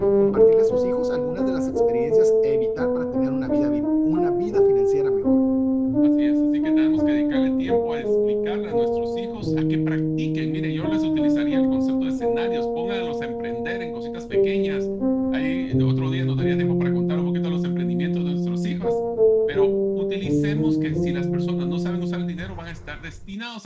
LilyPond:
\new Staff \with { instrumentName = "tuba" } { \time 4/4 \tempo 4 = 86 g8 a8 b4 c'8 ais8 a4 | b8 c'8 d'8 dis'8 f'8 g'4 c'8~ | c'8 d'4 dis'8 d'8 c'8 ais8 gis8~ | gis8 ais4 dis2 dis'8 |
d'8 c'4 ais2~ ais8~ | ais8 g4 c'4 c4 f8~ | f2. ais8 a8 | g4 d8 dis8 f2 | }